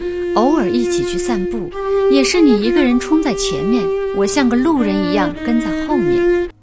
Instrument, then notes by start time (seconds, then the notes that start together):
viola
0.00 F4
1.72 G4
2.32 G#4
2.63 F4
2.88 G4
4.77 D4
5.35 D#4
5.89 F4